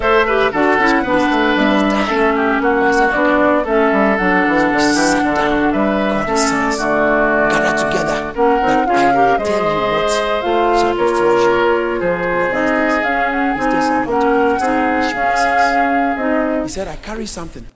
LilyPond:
<<
  \new Staff \with { instrumentName = "flute" } { \time 4/4 \tempo 4 = 115 e''4 fis''2 e''4~ | e''4 fis''4 d''4 e''4 | fis''2. e''4~ | e''8 d''2.~ d''8 |
fis''4 f''4 dis''2 | f''4 cis''2 c''4 | dis''4 f''8 fis''8 gis''4 fis''4~ | fis''4 f''2 dis''4 | }
  \new Staff \with { instrumentName = "oboe" } { \time 4/4 c''8 b'8 a'4 b'2 | a'8 g'8 fis'2 a'4~ | a'4. g'8 a'8 fis'8 b'4 | a'4 fis'2. |
ais'4 gis'8 ais'8 c''2~ | c''4 ais'2 gis'4~ | gis'2. ais'4 | gis'1 | }
  \new Staff \with { instrumentName = "clarinet" } { \time 4/4 a'8 g'8 fis'8 e'8 d'2 | cis'2 d'4 cis'4 | d'1 | cis'4 a2. |
cis'8 dis'8 f'8 g'8 gis'2 | f'1 | dis'4 cis'4 dis'4 cis'4 | dis'4 cis'2 dis'4 | }
  \new Staff \with { instrumentName = "bassoon" } { \time 4/4 a4 d'8 cis'8 b8 a8 g4 | a4 ais4 b4 a8 g8 | fis8 e8 d8 e8 d4 g4 | a4 d2. |
ais8 c'8 cis'4 gis2 | a4 ais2 f4 | c'4 cis'4 c'4 ais4 | c'4 cis'2 c'4 | }
>>